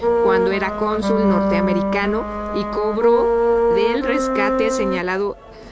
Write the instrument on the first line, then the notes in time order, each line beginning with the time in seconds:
bassoon
0.00 A#3
0.50 G#3
1.00 G3
2.01 G#3
2.99 A#3
4.00 C4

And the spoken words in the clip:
cuando era cónsul norteamericano y cobró del rescate señalado